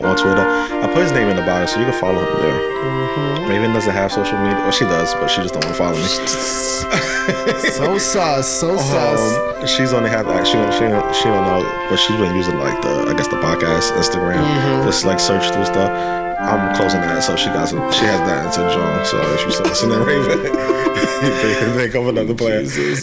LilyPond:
<<
  \new Staff \with { instrumentName = "flute" } { \time 4/4 \tempo 4 = 88 ais'4 f''4 g''4 ais''4~ | ais''4 a''4 g''4 f''4 | e''1~ | e''4 d''4 e''4 f''4 |
g''4 a''2. | g''2 f''2~ | f''4 e''8 f''8 g''4 f''8 e''8 | d''2 e''2 | }
  \new Staff \with { instrumentName = "oboe" } { \time 4/4 f'4 ais'2 dis''4 | c''2 d''2 | c''1~ | c''4 d''4 c''4 b'4 |
c''2. d''4~ | d''4 c''8 ais'8 a'2 | g'2 c''8 g'8 c''4~ | c''4 b'4 c''2 | }
  \new Staff \with { instrumentName = "clarinet" } { \time 4/4 d'4 f'4 dis'8 f'8 g'4~ | g'4 f'4 d'4 g'4~ | g'1~ | g'2. f'4 |
g'4 f'2.~ | f'4 e'4 f'2 | d'4 c'8 d'8 e'4 a'4~ | a'4 g'2. | }
  \new Staff \with { instrumentName = "bassoon" } { \time 4/4 ais4 d'4 dis'4 dis4 | e'4 f'4 b2 | c'1~ | c'4 b4 c'4 d'4 |
e'4 f'4. e'8 d'8 c'8 | ais4 c'4 f2 | g4 c4 c'8 b8 a8 g8 | f4 g4 c4 c'4 | }
>>